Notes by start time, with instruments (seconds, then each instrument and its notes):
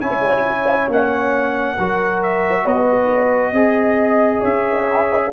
0.00 tuba C#4, trombone E4, horn C#5, trumpet G#5
0.88 tuba A#3, trombone C#4, trumpet F#5
1.77 tuba F#3, trombone F#4, horn A#4
2.23 trumpet E5
2.65 tuba B3, horn B4, trumpet D#5
3.52 tuba C4, trombone G#4, horn D#5
4.40 tuba C#4, horn C#5, trumpet E5